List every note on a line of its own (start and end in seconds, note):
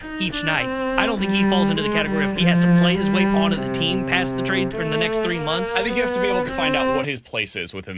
0.01 0.30 D#4
0.31 0.57 D4
0.57 1.16 C4
1.19 1.76 G3
1.76 2.05 G#3
2.06 2.35 G3
2.39 2.94 F3
2.94 3.53 G3
3.56 4.72 C3
4.72 5.30 A3
5.30 5.88 A#3
5.88 6.47 B3
6.48 7.04 C4